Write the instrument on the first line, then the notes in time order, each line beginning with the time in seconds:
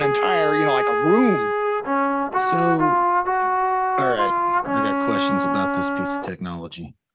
trombone
0.00 G#4
1.85 C#4
2.33 F#4
2.79 F4
3.25 F#4
4.17 F4
4.64 C#4